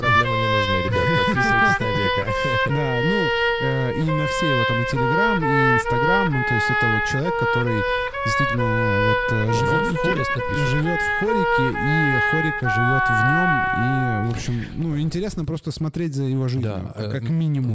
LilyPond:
\new Staff \with { instrumentName = "oboe" } { \time 4/4 \tempo 4 = 133 d''8 c''4. b'4 g'4 | b'4 c''4 ais'2~ | ais'4 c''2 ais'4 | a'4 ais'4 gis'2 |
ais'4 b'4 cis''4 b'4~ | b'4 ais'4 b'8 cis''8 b'4 | gis'4 ais'4 gis'2 | fis'1 | }